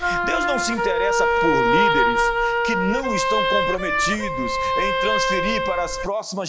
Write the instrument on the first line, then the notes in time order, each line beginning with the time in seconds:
oboe
0.00 F4
0.76 A#4
3.02 C5
3.77 D5
4.18 C5